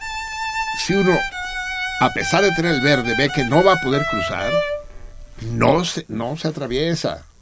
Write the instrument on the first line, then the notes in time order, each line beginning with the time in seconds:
violin
0.00 A5
0.87 G5
1.31 F#5
2.19 G5
2.62 F#5
3.04 G5
3.28 F#5
3.38 G5
3.50 F#5
3.91 E5
4.38 D5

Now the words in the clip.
si uno, a pesar de tener el verde, ve que no va a poder cruzar, no se, no se atraviesa,